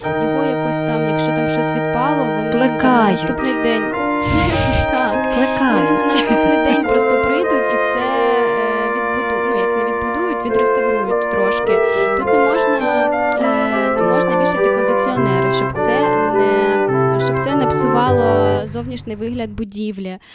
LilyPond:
<<
  \new Staff \with { instrumentName = "trumpet" } { \time 4/4 \tempo 4 = 103 g''1~ | g''4.~ g''16 dis''4 f''4 g''16~ | g''8. gis''2 g''4 f''16~ | f''8. dis''4 d''2~ d''16~ |
d''2 c''4 d''4 | e''4 f''8 a''8 g''8 f''8 e''4 | d''2 c''4 d''8 c''8 | b'4 a'8 b'16 c''16 a'4 g'4 | }
  \new Staff \with { instrumentName = "horn" } { \time 4/4 ais'1~ | ais'1~ | ais'8. c''4 ais'2 c''16~ | c''4.~ c''16 ais'2~ ais'16~ |
ais'2 c''4 ais'4~ | ais'4 c''4 d''4. c''8~ | c''4 b'4 g'4 a'4 | g'2 fis'4 d'4 | }
  \new Staff \with { instrumentName = "trombone" } { \time 4/4 dis'1~ | dis'4.~ dis'16 g'4 f'4 dis'16~ | dis'4.~ dis'16 f'4 dis'4 c'16~ | c'8. f'2.~ f'16~ |
f'1 | g'4 f'8 e'8 d'4 e'8 g'8 | a'8 d'8 g'8 f'8 e'4 d'4~ | d'4 e'4 d'8 c'8 b4 | }
  \new Staff \with { instrumentName = "tuba" } { \time 4/4 dis1~ | dis4.~ dis16 dis'4 d'4 cis'16~ | cis'8. c'4 d'4 dis'4 a16~ | a4.~ a16 ais2~ ais16~ |
ais2 a4 ais4 | a8 g8 a4 b4 c'4 | f4 g4 c4 fis4 | g4 c4 d4 g,4 | }
>>